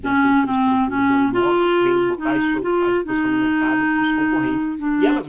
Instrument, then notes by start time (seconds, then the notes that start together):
clarinet
0.03 C#4
0.46 C4
0.89 C#4
1.32 F4
2.17 D#4
2.61 F4
3.05 D#4
4.78 D4